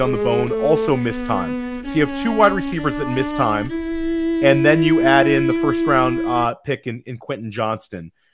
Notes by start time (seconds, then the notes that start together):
0.02 G#3
0.47 A3
0.91 B3
1.83 C#4
2.77 D4
3.69 E4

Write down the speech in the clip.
on the bone. Also missed time. So you have two wide receivers that missed time, and then you add in the first round uh, pick in, in Quentin Johnston.